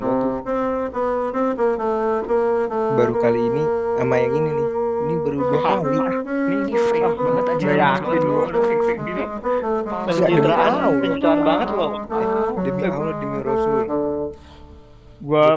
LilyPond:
\new Staff \with { instrumentName = "bassoon" } { \time 4/4 \tempo 4 = 134 c4 c'4 b4 c'8 ais8 | a4 ais4 a4 ais4~ | ais1 | b4 c'4 cis'4 ais4 |
b4 fis4 b4 ais4 | gis4 b8 a8 gis8 e8 a8 b8 | cis'4 d'4 gis4 a4 | fis4 gis4 a4 d4 | }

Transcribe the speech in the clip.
gua tuh baru kali ini sama yang ini nih. Ini baru dua kali. Ini ini fake Ah, banget aja. yakin banget lu udah fake fake gini. Palsu. Pencitraan, pencitraan banget loh. Au. Demi Eh, Allah demi Rasul. Gua